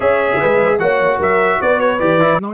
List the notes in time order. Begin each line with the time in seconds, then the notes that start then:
0.00 C#4 G#4 C#5 E5
0.40 G#3 B4
0.79 A#3 F#4 C#5 F#5
1.18 F#3 A#4 E5
1.61 B3 B4 D5
1.80 C#5
1.99 E3 G4 D5
2.20 E4